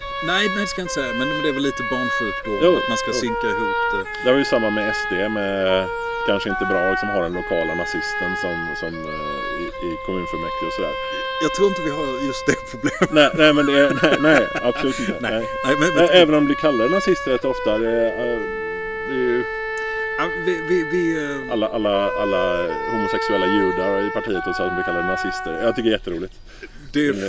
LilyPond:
\new Staff \with { instrumentName = "oboe" } { \time 4/4 \tempo 4 = 74 cis''4 c''4 cis''4 c''4 | ais'4 gis'2 ais'4 | fis'4 gis'2 cis''4 | c''1 |
cis''2. c''4 | cis''4. b'8 a'2~ | a'2. b'4 | a'2 fis'2 | }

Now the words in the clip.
nej det ska jag inte säga. Men men det är väl lite barnsjukdom. Jo, att man ska jo. synka ihop det. Det var ju samma med SD med kanske inte bra liksom ha den lokala nazisten som, som eh, i, i kommunfullmäktige och sådär. Jag tror inte vi har just det problemet. Nej, nej men det är, nej, nej absolut inte. Nej, Nej. men, men, Även om de kallar nazister rätt ofta. Det är, eh, det är ju vi, vi, vi, eh, alla, alla, alla homosexuella judar i partiet och så som blir kallade nazister. Jag tycker det är jätteroligt. det Mm.